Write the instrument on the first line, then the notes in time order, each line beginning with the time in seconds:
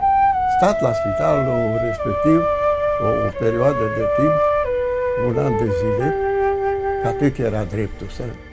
flute
0.00 G5
0.32 F#5
0.67 E5
1.97 D5
3.33 C#5
3.99 D5
4.64 B4
5.32 A4
5.66 B4
5.99 G4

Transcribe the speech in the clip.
stat la spitalul respectiv o, o perioadă de timp, un an de zile, că atât era dreptul să...